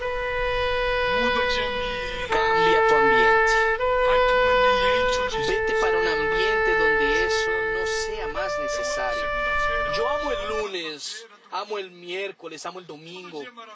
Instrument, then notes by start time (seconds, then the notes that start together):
oboe
0.00 B4
2.29 A4
3.78 B4
5.31 A4
8.35 D5